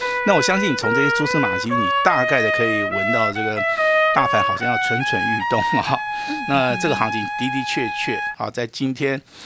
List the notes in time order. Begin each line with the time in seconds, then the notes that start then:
0.00 B4
0.82 A#4
1.23 B4
1.69 C#5
2.08 D#5
2.91 E5
3.34 F#5
3.55 E5
3.76 D#5
4.16 C#5
4.60 F#5
5.00 G#5
5.40 A#5
5.84 G#5